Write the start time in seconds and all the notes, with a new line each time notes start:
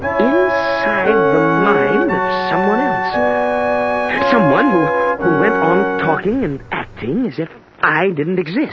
0.00 C#4 E4 C#5 G#5
1.03 A3 C#4 F#5
1.55 G#3
2.08 F#3 F#4 A5
3.11 B3 D5 G#5
4.15 C#4 F4 C#5
4.69 B4
5.18 F#3 C#4 A#4 F#5